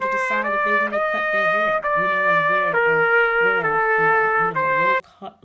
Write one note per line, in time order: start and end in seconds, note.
0.00 0.43 C5
0.43 0.88 D5
0.91 1.82 D#5
1.83 2.73 D5
2.73 3.62 A#4
3.62 4.53 A4
4.55 5.00 C5